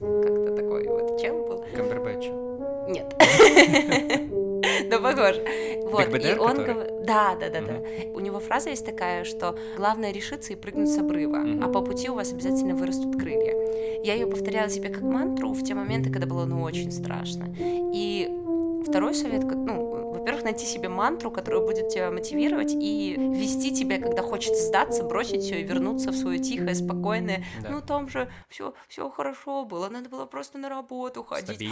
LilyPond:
\new Staff \with { instrumentName = "tuba" } { \time 4/4 \tempo 4 = 70 gis4 ais4 b4 cis'4 | d'4 g4 a2~ | a1~ | a8 d'4 b4 c'4 a8~ |
a8 g4 c'4 c4 f8~ | f8 f'4 e'8 d'8 c'8 ais4~ | ais4 a4 d'4 c'4 | ais8 a8 ais8 g8 c'4 f4 | }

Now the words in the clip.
как-то такой вот чел был. Камбербэтча. Нет. Да, похоже. Вот, Биг и он который? Да, да, да, Мгм. да. У него фраза есть такая, что главное решиться и прыгнуть с обрыва, Мгм. а по пути у вас обязательно вырастут крылья. Я ее повторяла себе как мантру в те моменты, когда было ну очень страшно. И Второй совет, ну, во-первых, найти себе мантру, которая будет тебя мотивировать и вести тебя, когда хочется сдаться, бросить все и вернуться в свое тихое, спокойное. Да. Ну там же все, все хорошо было, надо было просто на работу ходить.